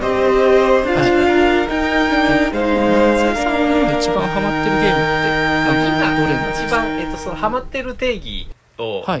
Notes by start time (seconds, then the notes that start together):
0.00 C4 G4 C5 D#5
0.83 D4 F4 F5
1.27 A#4
1.67 D#4 G5
2.09 D4
2.52 G#3 D#4 C5 F5
3.33 A#3 D4 A#4
4.18 D#3 D#4 G5